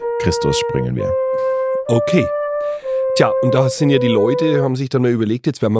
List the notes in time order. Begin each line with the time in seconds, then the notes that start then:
0.00 A#4
0.97 C5
1.86 D5
2.82 C5
3.77 B4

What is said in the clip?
Christus springen wir. Okay. Tja, und da sind ja die Leute, haben sich dann mal überlegt, jetzt werden wir